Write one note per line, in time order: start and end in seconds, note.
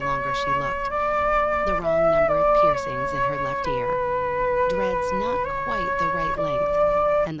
0.00 0.90 C#5
0.90 1.81 D5
1.83 2.28 E5
2.28 2.73 D5
2.73 3.64 C#5
3.64 5.45 B4
5.45 6.36 C#5
6.36 7.27 D5